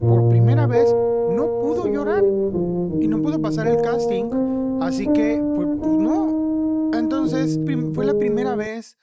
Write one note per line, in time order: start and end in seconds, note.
0.00 0.72 A#2
0.72 1.80 A#3
1.82 2.16 G#3
2.16 2.52 G3
2.53 2.88 F3
2.88 3.61 D#3
3.63 4.30 A#3
4.30 5.02 C4
5.05 5.77 D4
5.81 7.24 D#4
7.24 7.96 D#3
7.96 8.67 G#3